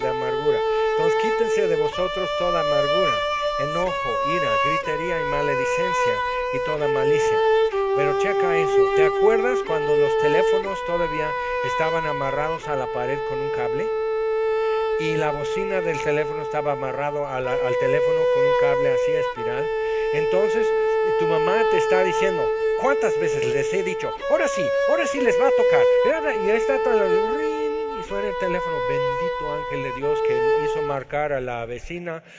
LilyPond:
\new Staff \with { instrumentName = "violin" } { \time 4/4 \tempo 4 = 62 a'2 d''2 | cis''4 b'2 a'4 | g'2 a'4 b'4~ | b'4 a'2.~ |
a'2 b'2 | a'1~ | a'4 cis''4 b'4 a'4~ | a'4 b'2 a'4 | }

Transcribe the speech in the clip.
de amargura. Entonces quítense de vosotros toda amargura, enojo, ira, gritería y maledicencia y toda malicia. Pero checa eso. ¿Te acuerdas cuando los teléfonos todavía estaban amarrados a la pared con un cable? Y la bocina del teléfono estaba amarrado al, teléfono con un cable así a espiral. Entonces tu mamá te está diciendo, ¿cuántas veces les he dicho? Ahora sí, ahora sí les va a tocar. Y ahí está todo el ring y suena el teléfono. Bendito ángel de Dios que hizo marcar a la vecina.